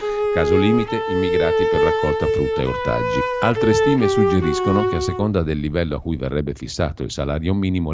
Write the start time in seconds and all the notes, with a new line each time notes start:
0.00 G#4
0.87 A4
2.65 B4
3.54 A4
3.99 G4
4.41 F#4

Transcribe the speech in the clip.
Caso limite, immigrati per raccolta frutta e ortaggi. Altre stime suggeriscono che a seconda del livello a cui verrebbe fissato il salario minimo